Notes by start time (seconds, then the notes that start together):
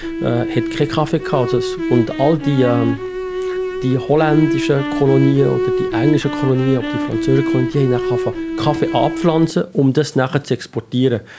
0.02 E4
1.19 F#4
1.78 E4
2.09 D#4
2.39 C#4
2.96 F#4
4.16 E4
4.76 D4
5.06 E4
5.35 F#4
5.91 E4
6.23 D4
6.53 C4
6.80 D4
7.12 E4
7.73 F#4
8.33 E4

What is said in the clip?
äh, hat keinen Kaffee gehabt also und all die ähm, die holländischen Kolonien oder die englischen Kolonien, ob die französischen Kolonien, die haben nachher Kaffee anpflanzen, um das nachher zu exportieren.